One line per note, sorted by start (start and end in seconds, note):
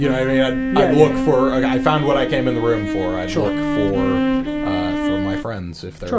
0.00 1.95 C4
1.95 3.42 D#4
3.44 3.93 D4
3.93 4.42 C4
4.45 5.43 D4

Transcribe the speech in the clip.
You know, what I mean, I'd, Yeah, I'd yeah, look yeah. for. I found what I came in the room for. I'd Sure. look for uh, for my friends if there Sure.